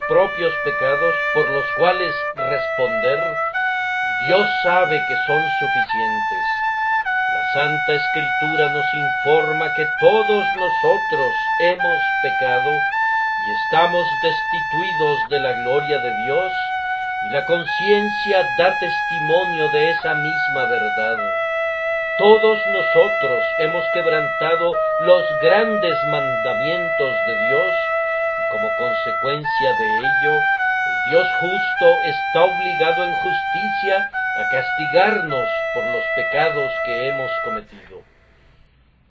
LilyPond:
\new Staff \with { instrumentName = "trumpet" } { \time 4/4 \tempo 4 = 51 d''2 e''4 fis''4~ | fis''8 g''8 a''4 fis''2~ | fis''8 g''8 a''4 g''4 a''4~ | a''4 fis''2 gis''4~ |
gis''4 fis''4 e''2~ | e''4 dis''4 e''2~ | e''4 a''8 g''8 fis''4 g''4~ | g''4 fis''4 e''2 | }